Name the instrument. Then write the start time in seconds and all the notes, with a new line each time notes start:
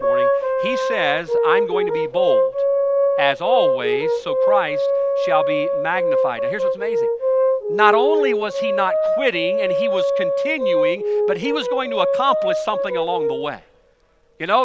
horn
0.00 C#5
0.41 C5
1.28 A#4
1.69 G#4
1.88 A#4
2.13 C5
2.52 C#5
3.40 C5
3.80 G#4
3.99 A#4
4.25 C5
4.64 C#5
5.92 C5
6.35 C#5
6.56 C5
6.78 A#4
7.19 C5
7.60 G#4
8.46 C#5
8.86 D#5
9.31 C#5
10.57 C5
10.96 G#4
11.41 A#4
11.60 B4
11.82 C#5
12.24 D#5
12.69 C#5
12.88 B4
13.08 A#4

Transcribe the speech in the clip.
morning. He says, I'm going to be bold. As always, so Christ shall be magnified. Now, here's what's amazing. Not only was he not quitting and he was continuing, but he was going to accomplish something along the way. You know,